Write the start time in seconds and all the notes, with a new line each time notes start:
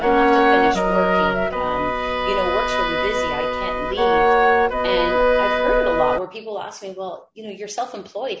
0.00 A#3 C#4 C#5 F#5
0.73 F#3 F#4 A#4 D#5
1.33 E5
1.50 B3 B4 D#5
3.95 A#3 C#5 F#5
4.69 B3 B4 D#5